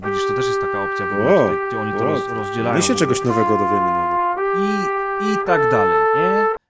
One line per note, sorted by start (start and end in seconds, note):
0.03 3.28 G4
3.28 4.36 F4
4.36 5.45 G4
5.46 6.55 A4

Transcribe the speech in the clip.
Widzisz, to też jest taka opcja w ogóle O, tutaj, gdzie oni to o, roz, rozdzielają. My się czegoś nowego dowiemy nawet. I, I tak dalej, nie?